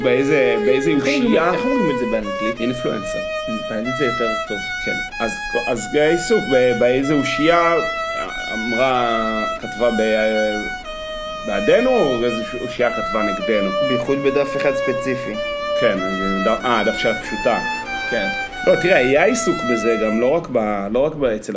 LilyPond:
\new Staff \with { instrumentName = "violin" } { \time 4/4 \tempo 4 = 94 gis'2 b'4. cis''8 | dis''2 e''4 fis''4 | gis''4 fis''2 e''4~ | e''4 fis''4 e''4 fis''4~ |
fis''4 dis''2. | e''4 d''4 cis''2 | d''4 e''4 fis''4 a''4 | g''4 fis''4 e''2 | }